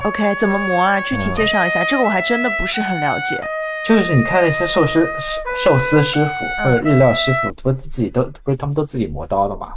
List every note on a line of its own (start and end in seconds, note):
0.00 1.36 C#5
1.36 2.04 D#5
2.04 2.72 E5
2.73 3.41 F#5
3.42 5.45 D#5
5.45 6.12 B4
6.12 6.81 F#5
6.84 7.50 E5